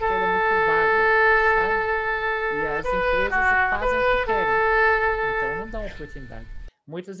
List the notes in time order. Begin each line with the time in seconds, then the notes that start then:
0.00 A4
2.84 B4
3.30 F#4
3.81 B4
4.27 A4